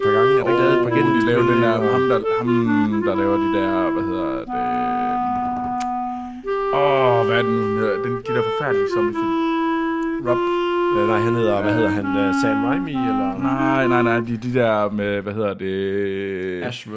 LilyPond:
\new Staff \with { instrumentName = "clarinet" } { \time 4/4 \tempo 4 = 135 g'4 f'4 e'4 f'4 | g'4 a'8 f'8 d'8 e'16 f'16 e'4~ | e'2 b2~ | b2~ b8 g'4.~ |
g'2~ g'8 a'4 g'8 | f'8 e'2~ e'8 f'4~ | f'2 dis'4 cis'4~ | cis'4 c'4 cis'8 dis'8 f'4 | }